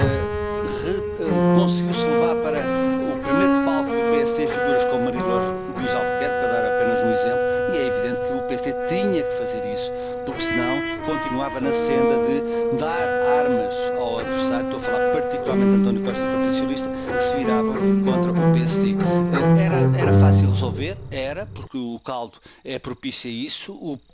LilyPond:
\new Staff \with { instrumentName = "double bass" } { \time 4/4 \tempo 4 = 93 gis2 f4 ais4 | c'4 cis'4 ais4 b4 | fis4 b2.~ | b1 |
e'4 dis'4 ais2 | b2 c'4 b4 | g4 c'4. b8 a8 g8 | f8 e8 g8 f8 e8 c8 g,4 | }